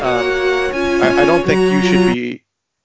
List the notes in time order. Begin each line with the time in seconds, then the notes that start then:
0.00 A#3 F#4 C#5 F#5
0.72 C#4 F4 G#5
1.43 F#3 F#4 A#5
1.79 F4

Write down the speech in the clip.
Um, I, I don't think you should be